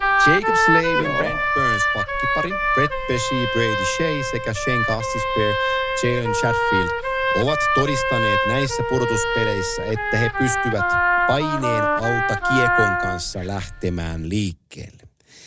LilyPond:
\new Staff \with { instrumentName = "oboe" } { \time 4/4 \tempo 4 = 145 g'4 a'4 b'8 cis''8 d''4~ | d''4 cis''4 d''4 c''4~ | c''2. d''4 | c''2. ais'4~ |
ais'4 c''4 d''4 c''4~ | c''4 ais'2. | gis'4 g'4 f'4. dis'8 | d'4 g'4 f'2 | }